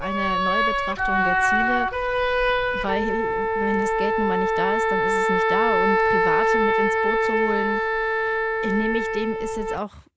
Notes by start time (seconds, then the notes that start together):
0.00 C#5
0.97 F#4
1.91 B4
2.87 A4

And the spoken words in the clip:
eine Neubetrachtung der Ziele weil wenn das Geld nun mal nicht da ist, dann ist es nicht da und Private mit ins Boot zu holen, nehme ich dem, ist jetzt auch